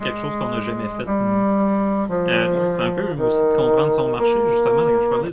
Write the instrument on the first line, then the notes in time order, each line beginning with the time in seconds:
bassoon
0.00 G#3
1.06 G3
2.08 F3
3.17 D#3
4.18 A#3